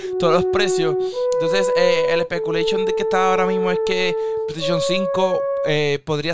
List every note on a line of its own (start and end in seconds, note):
0.00 1.12 F#4
1.12 2.28 B4
2.32 4.58 A4
4.58 5.74 C#5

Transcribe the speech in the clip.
todos los precios. Entonces, eh, el speculation de que está ahora mismo es que PlayStation 5 eh, podría